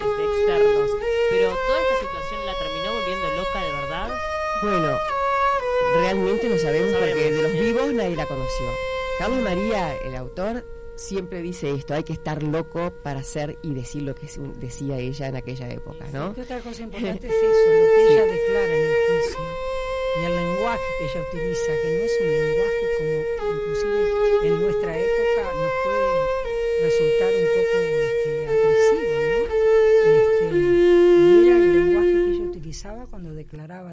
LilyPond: \new Staff \with { instrumentName = "viola" } { \time 4/4 \tempo 4 = 59 gis'4 ais'8 c''8 cis''2 | dis''4 cis''8 b'8 ais'2 | c''2 ais'2~ | ais'1~ |
ais'4 a'4 ais'4 c''4~ | c''4 ais'2 gis'4~ | gis'8 ais'8 c''4 ais'2 | a'8 ais'8 a'4 f'2 | }